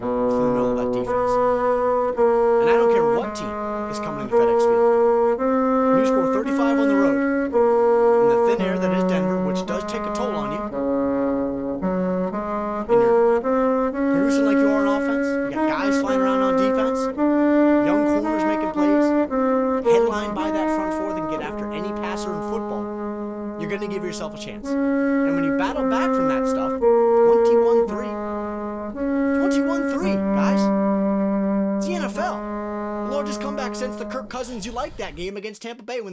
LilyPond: \new Staff \with { instrumentName = "bassoon" } { \time 4/4 \tempo 4 = 56 b,4 b4 ais4 gis4 | ais4 c'4 cis'4 ais4 | fis4 gis4 cis4 fis8 gis8 | ais8 c'8 cis'4. dis'16 cis'16 c'4 |
d'4 dis'8 d'8 c'8 ais16 gis16 dis'4 | gis2. cis'4 | c'4 ais4 gis4 cis'4 | g2 gis2 | }